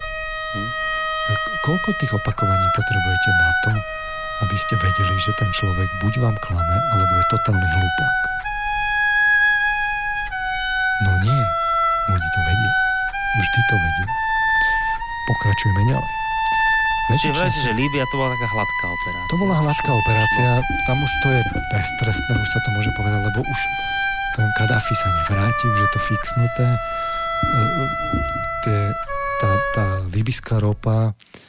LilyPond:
\new Staff \with { instrumentName = "oboe" } { \time 4/4 \tempo 4 = 64 dis''2~ dis''8 e''8 fis''4 | dis''2. e''4 | fis''4 gis''2 fis''4 | e''4 fis''4 g''4 a''4 |
ais''4 a''2 b''4~ | b''4 a''4 g''4 fis''4~ | fis''4 g''4 fis''8 e''8 d''4 | e''2. cis''4 | }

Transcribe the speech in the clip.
Hm. Koľko tých opakovaní potrebujete na to, aby ste vedeli, že ten človek buď vám klame, alebo je totálny hlupák. No nie, oni to vedia. Vždy to vedia. Pokračujeme ďalej. Čiže vrajte, že Líbia to bola taká hladká operácia. To bola hladká čo, operácia, čo? tam už to je beztrestné, už sa to môže povedať, lebo už ten Kadáfi sa nevráti, už je to fixnuté. Tie, tá, tá libyská ropa,